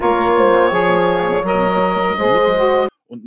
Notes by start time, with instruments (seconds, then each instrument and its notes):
0.00 bassoon A#3, saxophone F4, horn A#4, oboe C#5
0.37 horn C5
0.70 bassoon F3, saxophone G#4, horn C#5
1.43 bassoon F#3, saxophone A#4, oboe D#5
2.17 bassoon G#3, saxophone G#4, horn C5
2.55 saxophone F#4